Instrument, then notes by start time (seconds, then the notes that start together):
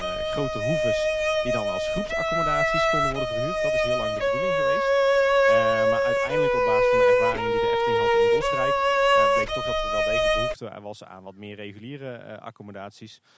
violin
0.00 D#5
2.09 E5
3.15 D#5
4.20 C#5
6.29 B4
7.36 A#4
8.41 C#5
9.48 D#5